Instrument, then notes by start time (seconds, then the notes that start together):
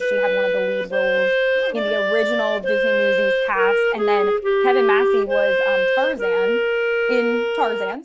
clarinet
0.00 B4
0.90 C5
1.74 D5
2.63 C5
3.55 A#4
3.95 G#4
4.42 G4
5.27 C5
6.18 A#4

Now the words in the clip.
She had one of the lead roles Oh, in the original Disney Newsies cast. And then Kevin Massey was um, Tarzan in Tarzan.